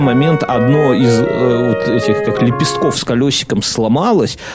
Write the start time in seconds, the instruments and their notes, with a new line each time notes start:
0.00 tuba F#3, trombone F#4, horn A#4, trumpet F#5
0.49 tuba B3, horn B4, trumpet D#5
0.73 trombone G#4
0.98 tuba A#3, trombone A#4, horn C#5, trumpet F#5
1.24 tuba G#3, trumpet E5
1.48 tuba F#3, trumpet D#5
1.99 tuba G#3, trombone G#4
2.25 horn C5
2.35 trombone F#4
2.48 tuba C#3, trombone F4, horn G#4, trumpet C#5